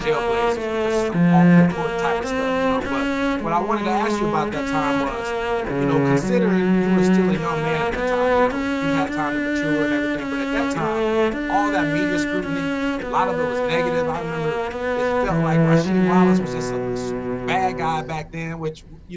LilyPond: \new Staff \with { instrumentName = "cello" } { \time 4/4 \tempo 4 = 106 ais4 a4 f4 ais4 | c'4 cis'4 gis2 | cis'4 ais4 cis4 fis4~ | fis4 ais4 b4 cis'4 |
d'2 cis'4 a4 | d'2 cis'4 b4~ | b4 ais4 b4 e4 | fis4 b,2. | }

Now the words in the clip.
Jailblazers because of some off the court type of stuff, you know. But what I wanted to ask you about that time was, you know, considering you were still a young man at that time, you know, you've had time to mature and everything, but at that time, all that media scrutiny, a lot of it was negative. I remember it felt like Rasheed Wallace was just a bad guy back then, which you